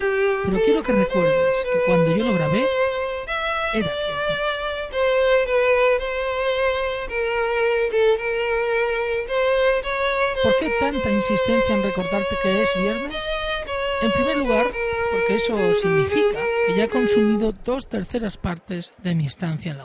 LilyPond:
\new Staff \with { instrumentName = "violin" } { \time 4/4 \tempo 4 = 110 g'4 a'8 b'8 c''4 b'4 | c''2 e''4 d''4~ | d''4 c''4 b'4 c''4~ | c''4 ais'4. a'8 ais'4~ |
ais'4 c''4 cis''4 c''8 ais'8 | c''2 cis''2 | dis''4 cis''4. b'8 ais'4~ | ais'8 gis'8 g'8 gis'8 ais'4 gis'4 | }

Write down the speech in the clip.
pero quiero que recuerdes que cuando yo lo grabé, era viernes. ¿Por qué tanta insistencia en recordarte que es viernes? En primer lugar, porque eso significa que ya he consumido dos terceras partes de mi estancia en la